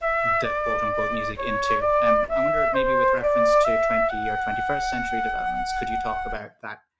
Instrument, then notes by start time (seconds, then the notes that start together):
flute
0.01 E5
0.43 D5
1.36 C#5
1.80 D5
2.29 E5
2.73 C5
3.22 D5
3.64 E5
4.09 F#5